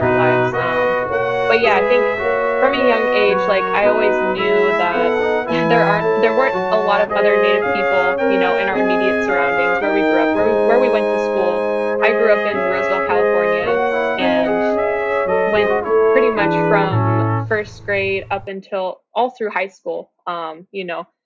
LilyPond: <<
  \new Staff \with { instrumentName = "trumpet" } { \time 4/4 \tempo 4 = 110 b'4 dis''4 fis''4 e''4~ | e''4 dis''4 cis''4 b'4 | e''4 fis''4 gis''4 a''4~ | a''4 dis''4 f''4 g''4 |
gis''4 f''4 g''4 gis''4~ | gis''2 dis''4 e''4 | dis''4 fis''4 gis''8 fis''8 e''4 | dis''4 cis''4 b'4 a'4 | }
  \new Staff \with { instrumentName = "horn" } { \time 4/4 fis'4 b'4 cis''4 b'4 | cis''4. b'4 ais'8 fis'4 | gis'4 a'4 b'4 cis''4~ | cis''4 c''4 cis''2 |
dis''4 cis''8 c''8 ais'4 c''4~ | c''2. cis''4 | c''4 cis''4 dis''4. cis''8~ | cis''8 c''8 a'4 gis'4 e'4 | }
  \new Staff \with { instrumentName = "trombone" } { \time 4/4 dis'4 fis'2 gis'4 | fis'2. dis'4 | e'4. dis'8 e'2 | fis'4 gis'2 ais'4 |
gis'2 dis'2~ | dis'2 gis'2~ | gis'4 fis'8 e'8 dis'8 gis'4. | a'8 gis'16 fis'16 e'4 d'4 cis'4 | }
  \new Staff \with { instrumentName = "tuba" } { \time 4/4 b,4 b4 ais4 gis4 | ais4 b4 fis4 b4 | gis4 b4 e4 a4 | fis4 gis4 cis'4 c'8 ais8 |
c'4 cis'4 dis'4 gis4~ | gis2. cis'4 | gis4 ais4 c'4 cis'4 | fis8 gis8 a4 e4 a,4 | }
>>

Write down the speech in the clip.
our lives. Um, but yeah, I think from a young age, like I always knew that there aren't there weren't a lot of other native people you know in our immediate surroundings where we grew up where we where we went to school. I grew up in roseville california and went pretty much from first grade up until all through high school um, you know